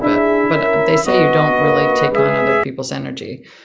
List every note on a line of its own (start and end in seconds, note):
0.00 0.52 D4
0.00 1.06 E4
0.00 0.51 G#4
0.00 1.05 E5
0.51 1.05 C#4
0.51 1.04 A#4
1.05 1.59 B3
1.05 2.12 F#4
1.05 2.64 B4
1.05 2.11 D#5
1.59 2.11 A#3
2.11 2.64 G#3
2.11 2.64 G#4
2.11 2.64 E5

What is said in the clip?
bit. But they say you don't really take on other people's energy.